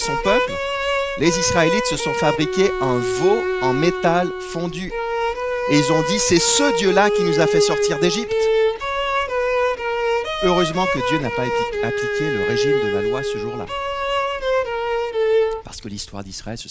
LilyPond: \new Staff \with { instrumentName = "violin" } { \time 4/4 \tempo 4 = 123 ais'8 b'8 cis''4. b'4. | ais'4 fis'2.~ | fis'2 ais'4 b'4~ | b'4 ais'4 gis'2~ |
gis'4 a'4 cis''4 b'4 | ais'4 dis''4 cis''8 b'8 ais'4 | gis'1 | cis''4. c''8 ais'4 a'4 | }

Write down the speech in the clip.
son peuple, les Israélites se sont fabriqués un veau en métal fondu. Et ils ont dit, c'est ce Dieu-là qui nous a fait sortir d'Égypte. Heureusement que Dieu n'a pas appliqué le régime de la loi ce jour-là. Parce que l'histoire d'Israël se